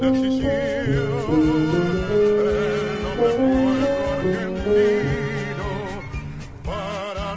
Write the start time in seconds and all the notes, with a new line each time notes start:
0.00 C4
0.42 C#4
0.85 C#3
1.27 D#3
1.71 F3
1.91 F#3
2.08 G#3
3.17 A#3
3.36 C4
3.80 C#4
4.22 F#3
4.64 G#3
5.02 C#3